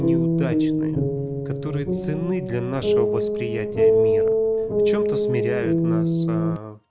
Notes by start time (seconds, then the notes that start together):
0.00 E3
0.47 D#3
0.95 C#3
1.85 F#3
2.81 G#3
3.75 A3
4.69 G#3
5.62 E3